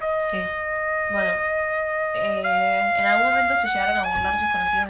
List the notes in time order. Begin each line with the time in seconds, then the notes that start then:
0.00 D#5
2.43 F5
3.64 F#5
4.04 G#5